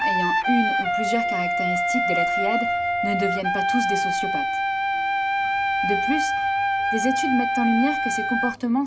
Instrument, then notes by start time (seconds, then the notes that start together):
trumpet
0.00 A5
0.43 G5
0.84 F5
3.43 G5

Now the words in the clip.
ayant une ou plusieurs caractéristiques de la triade ne deviennent pas tous des sociopathes. De plus, des études mettent en lumière que ces comportements